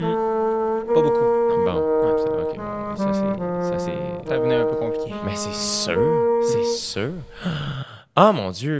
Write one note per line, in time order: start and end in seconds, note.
0.00 0.85 A3
0.87 1.71 A#3
1.71 2.55 D#3
2.56 2.97 G#3
2.97 3.36 G3
3.36 4.21 F3
4.24 5.08 D#3
5.08 5.93 G#3
5.93 6.77 A#3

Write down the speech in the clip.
Mm. Pas beaucoup. Non. Bon, Ouais. ça, OK, on- ça c'est... Ça, c'est... Ça devenait un peu compliqué. Mais c'est sûr, c'est sûr. Ah, mon Dieu!